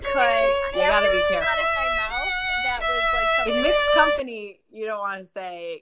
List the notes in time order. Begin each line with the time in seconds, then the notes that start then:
0.03 C#5
0.72 D5
1.40 E5
2.09 F#5
2.80 E5
3.48 D5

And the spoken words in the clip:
Could. You gotta be careful. Out of my mouth, that was like something. In mixed company, you don't want to say.